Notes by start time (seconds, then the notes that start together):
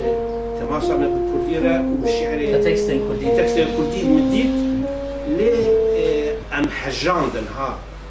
0.00 A#3
0.81 F4
1.60 C4
2.03 A#3
2.42 G#3
3.23 A#3
4.02 C4
4.80 C#4
5.61 A3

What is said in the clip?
تماسنا بالكردية وبالشعر كتكست كردي تكست كردي مديت لي أم حجاندن ها.